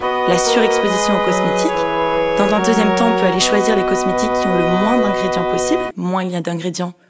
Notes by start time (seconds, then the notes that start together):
0.00 B3 F#4 B4 D#5
0.44 A#3
0.84 G#3 G#4
1.26 F#3
1.67 E3 C#5
2.53 F#3 F#4 A#4
3.36 B2 B4 D#5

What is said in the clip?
la surexposition aux cosmétiques. Dans un deuxième temps, on peut aller choisir les cosmétiques qui ont le moins d'ingrédients possibles. Moins il y a d'ingrédients,